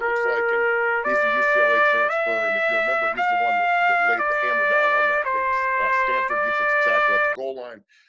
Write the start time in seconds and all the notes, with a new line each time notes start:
0.00 A#4
1.03 D5
2.09 E5
3.17 F5
4.18 D5
5.24 C5
6.29 D5